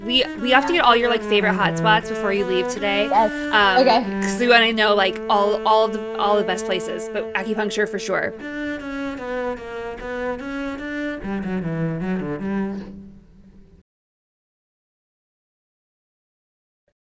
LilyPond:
\new Staff \with { instrumentName = "cello" } { \time 4/4 \tempo 4 = 150 e'8 dis'8 cis'4 b8 a8 gis8 fis8 | e4 a4 b4 cis'4 | d'4 b4 g4 a4~ | a1~ |
a1~ | a4 d'4 cis'4 b4 | ais4 b4 cis'4 d'4 | g8 fis8 e4 fis8 d8 g4 | }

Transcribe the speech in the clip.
We, we have to get all your like favorite hot spots before you leave today. Yes. Um, Okay. Cause we want to know like all, all the, all the best places, but acupuncture for sure.